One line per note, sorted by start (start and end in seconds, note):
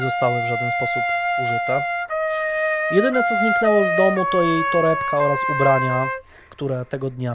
0.00 2.07 F5
2.09 3.12 D#5
3.12 3.64 F5
3.64 4.16 D#5
4.16 5.19 C#5
5.19 6.23 C5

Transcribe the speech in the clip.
zostały w żaden sposób użyte. Jedyne co zniknęło z domu to jej torebka oraz ubrania, które tego dnia